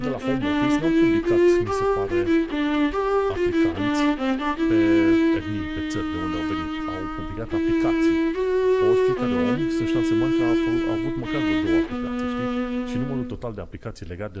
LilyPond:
\new Staff \with { instrumentName = "viola" } { \time 4/4 \tempo 4 = 144 b8 c'8 d'4 e'4 f'4 | g'4 f'8 e'8 d'4 g'4 | f'8 e'8 d'4 c'8 d'8 e'4~ | e'4 dis'2.~ |
dis'2 e'2 | fis'2 b4 e'4~ | e'2. dis'4 | e'8 b2.~ b8 | }